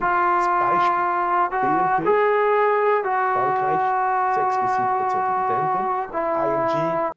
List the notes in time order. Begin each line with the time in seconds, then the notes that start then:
0.00 F4
1.51 F#4
2.05 G#4
3.04 F#4
6.12 E4